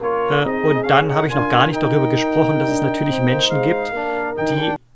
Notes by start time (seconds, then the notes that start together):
0.00 A#3 F4 A#4 C#5
0.40 C4 D#4 G#4 D#5
0.83 C#4 F5
1.08 D#4 F#5
1.27 D4 F4 A#4 G#5
1.71 D#4 G5
2.66 D4
3.08 C4 C5
3.28 A#3
3.49 G#3 F5
3.89 A#3 D4 A#4
4.35 D#3 D#4 G5
4.59 D4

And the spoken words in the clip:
Äh, und dann habe ich noch gar nicht darüber gesprochen, dass es natürlich Menschen gibt, die